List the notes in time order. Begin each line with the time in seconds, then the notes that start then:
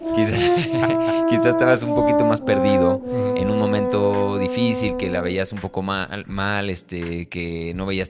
0.00 E4
0.32 F4
0.61 E4
1.80 D4
2.39 C4
2.99 B3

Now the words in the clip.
quizá, quizá, estabas un poquito más perdido, en un momento difícil, que la veías un poco mal, mal, este, que no veías